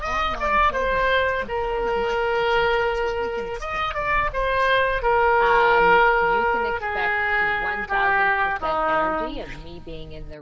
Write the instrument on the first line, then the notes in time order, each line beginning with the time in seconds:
oboe
0.00 D#5
0.40 D5
0.72 C5
1.48 A#4
3.60 D#5
3.94 D5
4.33 C5
5.02 A#4
6.80 G#4
7.88 G4
8.60 D#4